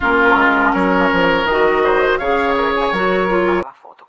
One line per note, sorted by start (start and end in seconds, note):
0.00 0.35 A#3
0.00 1.47 C#4
0.00 0.71 F4
0.00 0.73 A#4
0.35 0.72 G#3
0.73 1.11 F#3
0.73 1.82 A#4
0.73 1.46 C#5
1.12 1.44 F3
1.44 2.18 D#3
1.44 2.21 F#4
1.44 2.18 D#5
1.84 2.19 C5
2.18 2.92 C#3
2.18 2.94 G#4
2.18 3.63 C#5
2.18 2.54 F5
2.56 2.74 A#4
2.74 2.92 G#5
2.92 3.63 F#3
2.92 3.28 F#4
2.92 3.63 A#4
3.28 3.63 F4